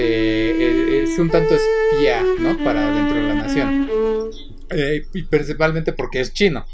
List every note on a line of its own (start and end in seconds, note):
0.00 1.29 E4
1.29 2.15 A4
2.15 2.36 F#4
2.37 2.57 E4
2.57 3.43 D4
3.43 3.87 C#4
3.87 4.30 A3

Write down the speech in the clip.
E, es un tanto espía, ¿no? Para dentro de la nación. Eh, y principalmente porque es chino.